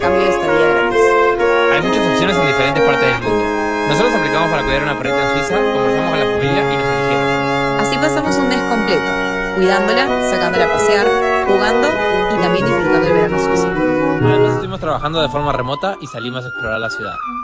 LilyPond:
<<
  \new Staff \with { instrumentName = "violin" } { \time 4/4 \tempo 4 = 131 cis''2 c''4 cis''4 | dis''4 f''4 g''4 gis''4~ | gis''2. f''4 | dis''2 f''2~ |
f''2 fis''2~ | fis''4 cis''4 dis''4 e''4 | fis''8 e''8 dis''2 cis''4 | b'4 ais'4 b'4 gis'4 | }
  \new Staff \with { instrumentName = "trumpet" } { \time 4/4 gis'4 ais'4 c''4 ais'4 | gis'2 ais'4 c''4~ | c''2. gis'4~ | gis'1~ |
gis'2 ais'2~ | ais'2 b'2 | cis''4 b'2~ b'8 ais'8~ | ais'8 gis'8 fis'2. | }
  \new Staff \with { instrumentName = "saxophone" } { \time 4/4 f'1 | dis'4 cis'2 dis'4~ | dis'2. cis'4 | c'2 cis'2~ |
cis'1~ | cis'4 fis'2 gis'4 | fis'2 gis'4. f'8 | fis'8 gis'8 cis'4 b8 cis'8 dis'4 | }
  \new Staff \with { instrumentName = "tuba" } { \time 4/4 cis'4 ais4 a4 ais4 | c'4 cis'4 ais4 gis4~ | gis2. cis'4 | gis2 cis2~ |
cis2 fis2~ | fis2 b4 ais8 gis8 | ais4 b8 ais8 gis8 fis8 f8 cis8 | dis8 f8 fis8 f8 dis4 b,4 | }
>>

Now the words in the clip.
cambio de estadía gratis. Hay muchas opciones en diferentes partes del mundo. Nosotros aplicamos para cuidar a una perrita en Suiza, conversamos con la familia y nos eligieron. Así pasamos un mes completo, cuidándola, sacándola a pasear, jugando y también disfrutando el verano suizo. Además estuvimos trabajando de forma remota y salimos a explorar la ciudad.